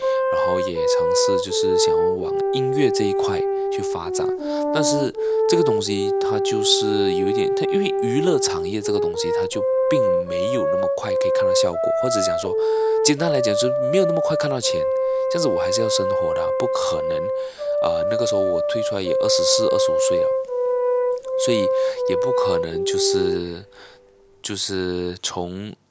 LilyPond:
\new Staff \with { instrumentName = "horn" } { \time 4/4 \tempo 4 = 82 c''4 b'4 a'4 g'4~ | g'4. fis'8 d'4 a'4 | g'1 | gis'8 ais'8 c''4 cis''4 c''4 |
e''4 a'4 d''2 | c''1 | d''2 c''2 | b'4 c''4 b'4 g'4 | }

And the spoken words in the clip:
然后也尝试就是想要往音乐这一块去发展。但是这个东西它就是有一点，它因为娱乐产业这个东西，它就并没有那么快可以看到效果，或者讲说，简单来讲就是没有那么快看到钱。这样子我还是要生活的，不可能啊、那个时候我退出来也二十四、二十五岁了，所以也不可能就是。就是从